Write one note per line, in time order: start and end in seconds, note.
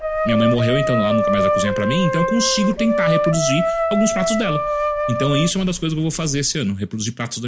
0.00 0.27 D#5
0.27 0.55 D5
0.56 1.09 D#5
1.09 1.63 D5
1.63 2.74 C5
2.76 3.32 D5
3.32 4.42 E5
4.42 5.53 D5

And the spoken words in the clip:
minha mãe morreu, então ela nunca mais vai cozinhar pra mim, então eu consigo tentar reproduzir alguns pratos dela. Então isso é uma das coisas que eu vou fazer esse ano, reproduzir pratos da